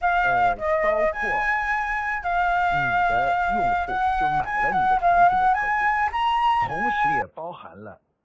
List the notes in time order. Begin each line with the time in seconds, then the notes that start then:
0.01 F5
0.57 D#5
1.12 G#5
2.23 F5
3.87 F#5
4.44 G#5
4.71 F#5
5.01 F5
5.28 F#5
5.54 G#5
6.12 A#5
6.68 G#5